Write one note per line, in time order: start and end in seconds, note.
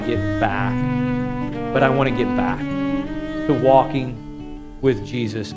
0.00 0.48 D#4
0.48 1.52 B3
1.53 2.05 A#3
2.06 2.58 B3
2.58 3.05 C#4
3.05 4.09 D#4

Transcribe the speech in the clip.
get back, but I want to get back to walking with Jesus